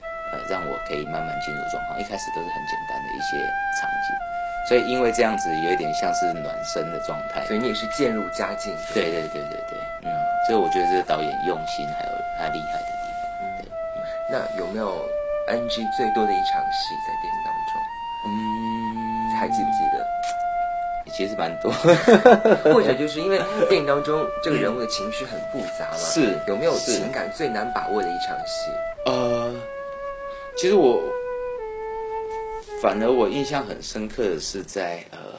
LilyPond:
\new Staff \with { instrumentName = "flute" } { \time 4/4 \tempo 4 = 57 e''4 f''4 a''4 g''4 | f''4 g''8 f''8 e''2~ | e''4. f''8 g''8 f''16 g''16 f''4~ | f''4 e''4 d''4 g''4 |
a''4 ais''4 a''8 g''8 f''4 | e''2 d''2 | e''2 fis''4 e''8 d''8 | cis''4 b'4 a'4 gis'4 | }